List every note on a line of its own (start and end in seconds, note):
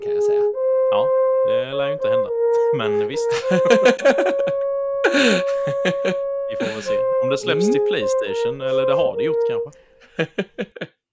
0.00 0.53 G#4
0.53 1.67 C5
1.69 1.98 C#5
1.98 2.26 C5
2.26 2.80 A#4
2.80 3.09 G#4
3.12 3.41 A#4
3.41 3.98 C5
3.98 6.84 C#5
6.84 7.40 C5
7.40 7.97 G#4
7.99 8.26 C5
8.26 8.55 A#4
8.58 9.13 C5
9.13 9.70 A#4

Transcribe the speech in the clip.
kan jag säga. Ja, det lär ju inte hända. Men visst. Vi får väl se. Om det släpps Mm. till Playstation, eller det har det gjort kanske.